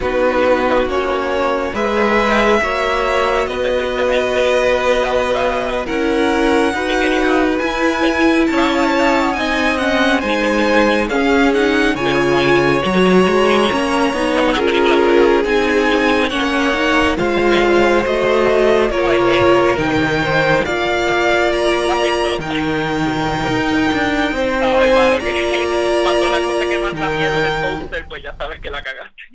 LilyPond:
<<
  \new Staff \with { instrumentName = "violin" } { \time 4/4 \tempo 4 = 69 b'4 cis''4 e''2 | dis''2~ dis''8. fis''4~ fis''16~ | fis''8. gis''4 a''4 gis''8 fis''8 gis''16~ | gis''8. f''8 fis''8 gis''4 ais''4~ ais''16~ |
ais''8. ais'4 gis''4 fis''4 f''16~ | f''8. dis''4 cis''4 g''4 f''16~ | f''8. ais''4 g''2~ g''16~ | g''8 gis''8 ais''2 g''4 | }
  \new Staff \with { instrumentName = "violin" } { \time 4/4 fis'2 b'4 cis''4 | b'2~ b'8. ais'4 b'16~ | b'4.~ b'16 cis''4 dis''4 c''16~ | c''8. gis'4 cis''2~ cis''16~ |
cis''8. gis'2 cis''4 c''16~ | c''4.~ c''16 ais'4. c''8 d''16~ | d''4.~ d''16 ais'2~ ais'16 | c''4 d''2 ais'4 | }
  \new Staff \with { instrumentName = "viola" } { \time 4/4 dis'4 cis'4 gis'4 fis'4~ | fis'2~ fis'8. e'4 fis'16~ | fis'8. e'2 dis'8 cis'8 dis'16~ | dis'8. cis'8 dis'8 f'4 fis'4 cis'16~ |
cis'16 dis'8 f'4 dis'4 cis'8 dis'8 f'16~ | f'8. fis'4 f'4 dis'4 f'16~ | f'4.~ f'16 dis'2~ dis'16~ | dis'4 f'2 dis'4 | }
  \new Staff \with { instrumentName = "cello" } { \time 4/4 b4 ais4 gis4 ais4 | b2~ b8. cis'4 dis'16~ | dis'8. e'4 cis'4 c'4 gis16~ | gis8. cis'4 cis4 fis8 gis8 ais16~ |
ais16 b8 cis'4 c'4 ais4 gis16~ | gis8. a4 ais4 dis4 ais16~ | ais4.~ ais16 dis4~ dis16 dis'8 d'8 | c'4 ais2 dis4 | }
>>